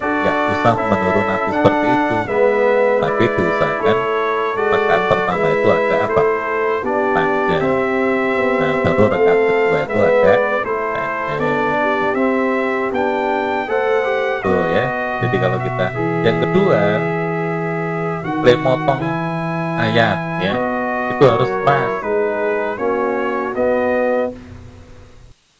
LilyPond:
<<
  \new Staff \with { instrumentName = "trumpet" } { \time 4/4 \tempo 4 = 79 d''4 e''4 fis''4 e''4 | d''4 cis''4 d''4 e''4 | c''4 d''4 e''2 | f''4 e''8 d''8 c''4 d''4 |
e''4 g''4 fis''4 dis''4~ | dis''8 e''2.~ e''8 | fis''4 gis''2 dis''4 | cis''4 b'4 cis''4 dis''4 | }
  \new Staff \with { instrumentName = "horn" } { \time 4/4 a'2. b'4~ | b'4 a'2 b'4 | a'4 g'2. | a'4 b'4 a'4. g'8~ |
g'2 c''4 b'4~ | b'1~ | b'1 | ais'4 gis'4 fis'2 | }
  \new Staff \with { instrumentName = "trombone" } { \time 4/4 fis'4 e'4 d'4 b4 | e'2 fis'4 e'4~ | e'4 d'4 c'2~ | c'4 b4 e'4 d'4 |
c'4 d'4 a'8 g'8 fis'4~ | fis'4 gis'2. | fis'4 e'2 fis'4~ | fis'8 e'8 dis'4 cis'4 b4 | }
  \new Staff \with { instrumentName = "tuba" } { \time 4/4 d'4 cis'4 d'4 gis4~ | gis4 a4 gis8 fis8 gis4 | a4 b4 c'4 b4 | a4 gis4 a4 b4 |
c'4 b4 a4 b4 | b,4 e2. | dis4 e2 b4 | fis4 gis4 ais4 b4 | }
>>